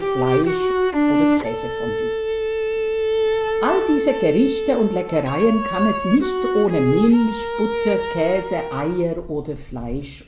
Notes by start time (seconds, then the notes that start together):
0.00 G4
0.46 F#4
0.93 D4
1.44 A4
5.26 C#5
6.20 F#4
6.69 G#4
7.13 A#4